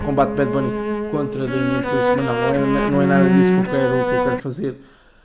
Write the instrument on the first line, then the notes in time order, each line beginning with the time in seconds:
cello
0.00 G#3
1.47 C#4
1.83 B3
2.18 A#3
2.56 G#3
2.92 F#3
3.65 B3